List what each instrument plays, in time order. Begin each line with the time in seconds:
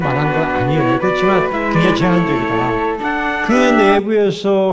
0.00 cello B3, viola D4, flute F#4, trumpet B4
0.75 viola E4, trumpet C#5
0.99 viola F#4, flute B4, trumpet D5
1.26 cello A3
1.52 cello G#3, viola E4, trumpet E5
1.73 trumpet D5
1.99 cello A3, flute A4, trumpet C#5
2.98 viola D4, cello D4, trumpet F#5
3.48 flute G4, trumpet E5